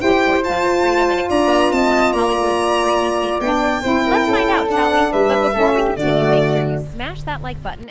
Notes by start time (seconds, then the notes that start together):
0.00 E4 G4 C5 G5
0.43 F4 A5
1.29 D4 D5 A#5
1.71 C4 D#5 A5
2.12 A#3 D5 A#5
3.40 B3 D4 G5
3.81 C4 E4 C5
4.05 A#4
4.26 C#4 A4
4.67 D4 F#5
5.11 G3 B4 E5
5.52 A3 C#4 A4
5.75 G4
5.96 D3 A3 F#4 D5